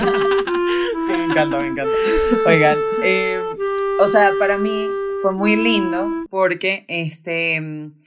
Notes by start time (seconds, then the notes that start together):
0.01 G4
0.45 F4
0.90 E4
1.80 A4
3.57 G4
5.37 E4